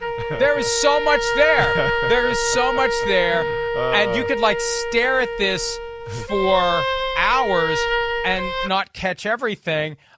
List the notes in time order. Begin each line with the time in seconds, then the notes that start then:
0.01 A#4
6.28 C5
7.31 A#4
8.37 C5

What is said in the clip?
there is so much there. There is so much there, and you uh. could like stare at this for hours and not catch everything.